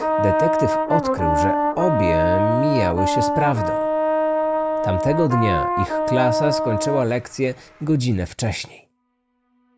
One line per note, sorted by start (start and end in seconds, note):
0.00 0.88 D#4
0.88 1.01 D4
1.01 1.16 C4
1.17 1.75 D4
1.78 2.95 D#4
2.95 3.54 D4
3.54 5.30 D#4
5.30 5.88 F4
5.88 7.06 D#4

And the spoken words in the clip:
detektyw odkrył, że obie mijały się z prawdą. Tamtego dnia ich klasa skończyła lekcję godzinę wcześniej.